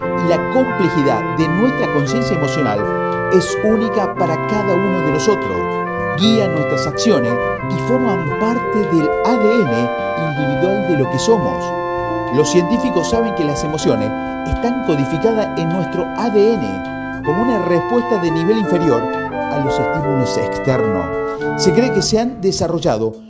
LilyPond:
<<
  \new Staff \with { instrumentName = "trumpet" } { \time 4/4 \tempo 4 = 87 c''2 d''4 e''4 | d''2 c''2~ | c''8 d''8 e''4 d''4 c''4~ | c''4 f''4 g''2 |
a''2. g''4~ | g''1~ | g''4 a''2. | g''8 f''8 e''2 fis''4 | }
  \new Staff \with { instrumentName = "horn" } { \time 4/4 a'2~ a'8 b'8 c''4~ | c''4 b'4 g'2 | a'8 b'8 c''4 b'4 g'4 | a'8 ais'8 c''4 d''4 c''4~ |
c''2 d''2 | c''1~ | c''2. f''8 e''8 | d''8 c''8 b'4 a'2 | }
  \new Staff \with { instrumentName = "trombone" } { \time 4/4 c'4 f'2 g'4 | a'4 g'8 f'8 e'2 | f'4 g'4. f'8 e'4 | f'2. e'4 |
f'1 | e'1~ | e'4 f'4. g'8 a'4 | d'2 cis'4 a4 | }
  \new Staff \with { instrumentName = "tuba" } { \time 4/4 f4. e8 d4 c4 | f4 g4 c4 c'4 | f4 c4 g4 c4 | f8 g8 a4 ais4 c'4 |
f4 f'8 e'8 d'8 c'8 ais4 | c'1~ | c'4 f'4. e'8 d'8 c'8 | b8 a8 g4 a4 d4 | }
>>